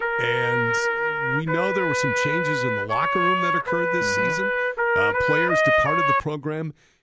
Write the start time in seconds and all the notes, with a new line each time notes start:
0.00 A#4
1.47 B4
2.89 C#5
3.66 B4
4.77 A#4
5.13 B4
5.48 D#5
5.85 C#5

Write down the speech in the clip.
And we know there were some changes in the locker room that occurred this mm-hmm. season. Uh, players departed the program